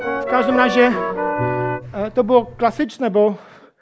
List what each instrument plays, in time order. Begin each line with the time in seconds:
0.00 tuba A#3, trombone C#4, horn C#5, trumpet F#5
0.26 trombone F#4, trumpet E5
0.49 tuba B3, trumpet D5
0.70 horn B4
0.91 tuba F#3, trombone E4, horn A#4, trumpet C#5
1.14 trombone D4, trumpet B4
1.37 tuba B2, horn F#4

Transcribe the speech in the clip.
W każdym razie e, to było klasyczne, bo,